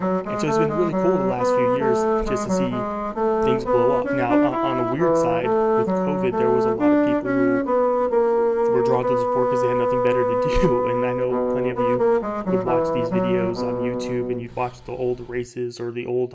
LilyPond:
\new Staff \with { instrumentName = "bassoon" } { \time 4/4 \tempo 4 = 133 fis8 gis8 a8 gis8 fis4 b4 | a4 gis8 fis8 gis4 a4 | b4 cis'8 d'8 e'4 e4 | a4 fis4 a4 d'4 |
cis'4 b4 ais2 | b1~ | b4 b,4 b8 ais8 gis8 fis8 | e4 fis4 b,2 | }